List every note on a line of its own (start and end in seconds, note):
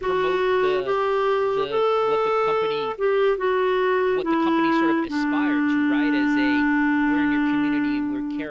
0.01 0.84 F#4
0.84 1.68 G4
1.69 2.96 A4
2.98 3.37 G4
3.37 4.22 F#4
4.22 5.07 E4
5.08 8.46 D4